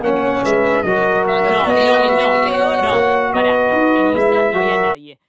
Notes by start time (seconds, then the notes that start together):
0.00 A#3 C#4 C#5 F#5
0.43 G#3 B4 E5
0.83 F#3 F#4 A#4 D#5
1.27 E5
1.64 B3 B4 D#5
2.08 E5
2.46 C#5
2.52 F#5
2.91 A#3
3.32 B3 B4 D#5
3.72 D#4
4.13 G#3 E4 E5
4.53 F#3 F#4 A#4